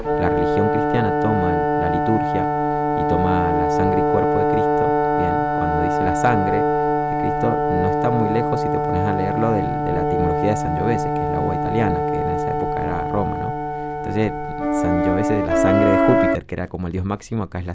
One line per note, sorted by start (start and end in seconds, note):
0.00 14.58 D3
0.00 15.47 D4
0.00 16.35 A4
0.00 15.45 F#5
14.58 15.49 D4
15.47 16.35 C#4
15.47 16.35 E4
15.47 16.35 E5